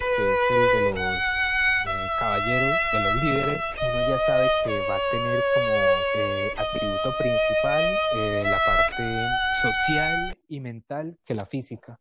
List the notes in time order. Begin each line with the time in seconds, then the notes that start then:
0.00 B4
0.96 F#5
1.85 E5
3.77 D#5
4.67 C#5
6.57 D#5
8.43 E5
8.91 F#5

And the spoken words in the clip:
que es el de los eh, caballeros, de los líderes, uno ya sabe que va a tener como eh, atributo principal eh, la parte social y mental que la física,